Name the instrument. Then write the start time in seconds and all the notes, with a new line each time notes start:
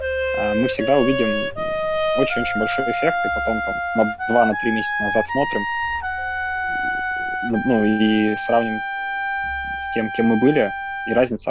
clarinet
0.00 C5
0.77 C#5
1.55 D#5
2.29 F5
4.17 F#5
4.51 G#5
5.27 A#5
6.01 F#5
7.52 G5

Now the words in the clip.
э, мы всегда увидим очень-очень большой эффект, и потом там на 2-3 на месяца назад смотрим, ну и сравним с тем, кем мы были, и разница